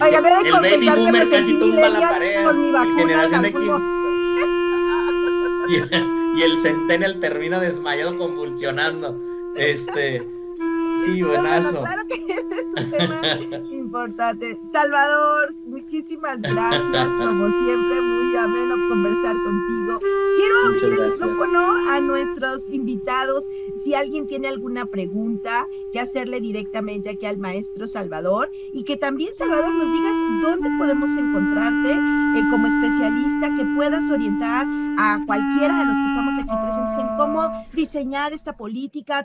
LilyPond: \new Staff \with { instrumentName = "clarinet" } { \time 4/4 \tempo 4 = 51 f'2 e'4 f'4~ | f'4 e'4 f'2~ | f'4 e'8 f'8 e'2~ | e'2 f'2~ |
f'4 g'4 f'4 g'4~ | g'1~ | g'4 e'4 d'2~ | d'2 cis'4 a4 | }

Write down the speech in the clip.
el baby boomer casi tumba la pared. Con mi vacuna, generación X. Y, y, el centennial termina desmayado convulsionando. Este, Sí, buenazo. claro que un tema importante. Salvador, muchísimas gracias, como siempre, muy ameno conversar contigo. Quiero abrir el micrófono a nuestros invitados. Si alguien tiene alguna pregunta, que hacerle directamente aquí al maestro Salvador y que también, Salvador, nos digas dónde podemos encontrarte eh, como especialista, que puedas orientar a cualquiera de los que estamos aquí presentes en cómo diseñar esta política,